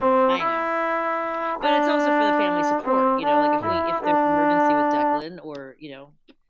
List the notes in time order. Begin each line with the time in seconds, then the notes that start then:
0.01 C4
0.39 E4
1.62 D4
2.84 C4
3.22 D4
3.62 E4
4.03 D4